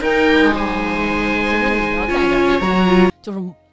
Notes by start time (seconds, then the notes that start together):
0.00 D#4 A#4 G5
0.54 G#3 C5 G#5
2.07 C#4 F4 C#5
2.60 F#3 F#4 A#5
2.87 F4